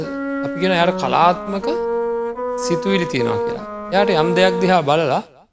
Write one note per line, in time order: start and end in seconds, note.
0.01 0.78 C#4
0.78 1.18 F#3
1.20 1.59 G#3
1.60 2.34 A#3
2.34 3.13 B3
3.17 3.56 A#3
3.56 3.94 G#3
3.94 4.73 A#3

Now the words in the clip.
අපි ගෙන යට කලාත්මක සිතුවිලි තියෙනවා කියලා. යායට යම් දෙයක් දිහා බලලා